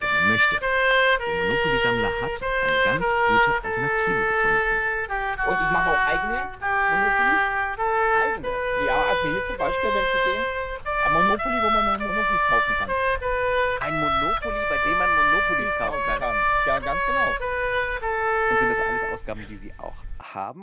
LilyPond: \new Staff \with { instrumentName = "oboe" } { \time 4/4 \tempo 4 = 100 d''4 c''4 ais'2 | c''4 ais'4 a'2~ | a'8 g'8 fis'2 g'4~ | g'4 a'4 b'2 |
c''2 d''4 e''4 | d''4. c''8 b'4 e''4 | d''2~ d''8 cis''8 d''4 | cis''4 b'4 a'2 | }